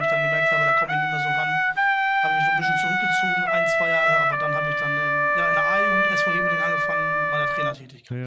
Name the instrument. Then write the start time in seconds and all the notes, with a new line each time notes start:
trumpet
0.00 E5
0.88 F#5
1.76 G5
2.61 F#5
3.46 E5
4.31 D5